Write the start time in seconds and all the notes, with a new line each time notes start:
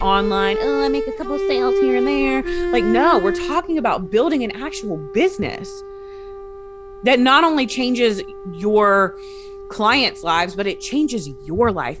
0.00 A4
1.23 G4
2.43 F4
3.59 G4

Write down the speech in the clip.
online oh i make a couple sales here and there. Like no we're talking about building an actual business that not only changes your clients lives but it changes your life.